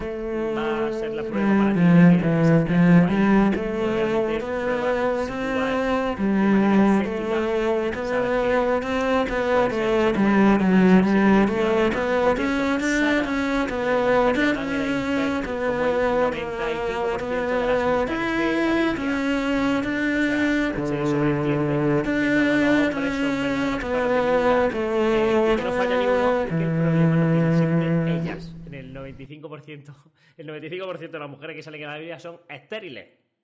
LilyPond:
\new Staff \with { instrumentName = "cello" } { \time 4/4 \tempo 4 = 68 a4. g8 f8 e8 f8 g8 | a4 b4 c'4 g4 | a4 b4 c'8 b8 a8 g8 | fis8 g8 a8 b8 cis'8 d'8 cis'8 b8~ |
b16 d'16 cis'4 b4 ais4 b8~ | b8 e'4 cis'4 d'4 d8~ | d4 d'4 cis'4 b4 | a4 b4 e2 | }